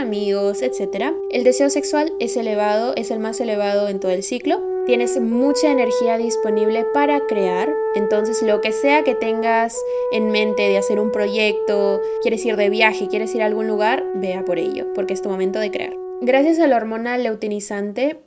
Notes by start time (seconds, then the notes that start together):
0.00 G4
4.40 F#4
5.30 B4
6.18 A4
9.73 B4
11.45 A4
12.33 F#4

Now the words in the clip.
amigos, etc. El deseo sexual es elevado, es el más elevado en todo el ciclo tienes mucha energía disponible para crear. Entonces, lo que sea que tengas en mente de hacer un proyecto, quieres ir de viaje, quieres ir a algún lugar, vea por ello, porque es tu momento de crear. Gracias a la hormona leutinizante,